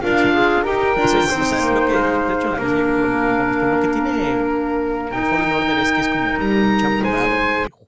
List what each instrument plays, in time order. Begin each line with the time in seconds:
0.00 double bass D4, flute F4, clarinet A#4, oboe F5
0.33 clarinet G#4
0.62 double bass D#4, clarinet G4, flute A#4, oboe G5
0.96 double bass D4, clarinet F4
1.29 double bass C4, clarinet D#4, flute C5
1.59 double bass A#3
1.92 double bass G#3, oboe F5
2.58 double bass A#3, clarinet D4, flute A#4
5.11 clarinet D#4, double bass D#4, oboe G5
6.38 double bass G3, oboe A#5
7.03 double bass G#3, flute C5, oboe G#5